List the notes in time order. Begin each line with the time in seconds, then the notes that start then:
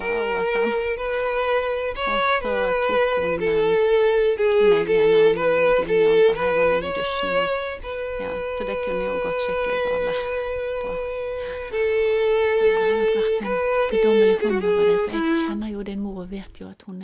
0.00 A#4
0.96 B4
1.95 C#5
2.41 B4
3.40 A4
4.37 G#4
4.87 A4
5.35 B4
5.88 A4
6.35 B4
6.81 C#5
7.82 B4
11.71 A4
13.43 B4
13.90 A4
14.40 G#4
14.49 F#4
14.60 G#4
15.12 E4